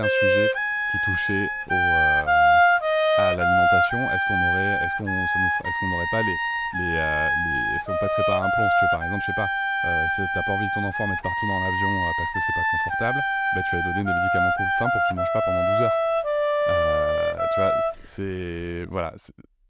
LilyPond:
\new Staff \with { instrumentName = "clarinet" } { \time 4/4 \tempo 4 = 107 c''4 gis''2 g''4 | f''4 dis''4 f''4 g''4~ | g''4 gis''4 ais''2 | gis''2 dis''4 f''4 |
g''2.~ g''8 gis''8 | ais''2 a''4 g''4~ | g''4 f''4 g''8 f''8 e''4~ | e''4 d''2 e''4 | }